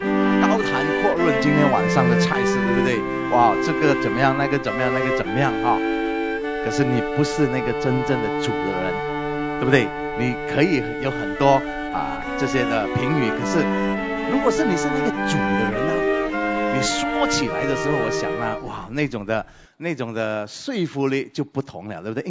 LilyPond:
<<
  \new Staff \with { instrumentName = "trumpet" } { \time 4/4 \tempo 4 = 103 g'4 d''4 e''4 d''4~ | d''4 c''2. | e''4 g''2 fis''4~ | fis''1~ |
fis''2.~ fis''8 e''8 | fis''2. e''4~ | e''4 fis''4 g''4 dis''4 | f''2 dis''2 | }
  \new Staff \with { instrumentName = "violin" } { \time 4/4 d'4 g'4 c''2 | b'4 g'2. | c''4 a'2.~ | a'1~ |
a'1~ | a'4 cis''4 fis'4 b'4 | a'2 b'4 g'4 | c''4 ais'2. | }
  \new Staff \with { instrumentName = "viola" } { \time 4/4 b4 d'4 c'4 a'4 | g'8 f'8 e'2. | g'4 e'2 d'4~ | d'1~ |
d'1~ | d'4 cis'4 d'2 | cis'4 d'2 dis'4~ | dis'4 d'4 g'2 | }
  \new Staff \with { instrumentName = "cello" } { \time 4/4 g4 b4 a8 g8 f4 | g4 c2. | c'4 cis'2 d'4~ | d'4 d2.~ |
d2. d'4~ | d'8 cis'8 b8 ais8 b8 a8 g4 | a4 d4 g4 c'8 ais8 | gis4 ais4 dis2 | }
>>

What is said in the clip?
啊，高谈阔论今天晚上的菜式，对不对？哇，这个怎么样？那个怎么样？那个怎么样？哈，可是你不是那个真正的主的人，对不对？你可以有很多啊这些的评语，可是如果是你是那个主的人呢？你说起来的时候，我想呢，哇，那种的那种的说服力就不同了，对不对？